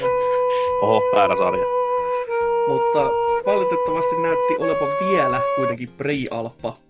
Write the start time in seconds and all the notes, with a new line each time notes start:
0.00 B4
2.26 A#4
3.43 B4
4.58 C#5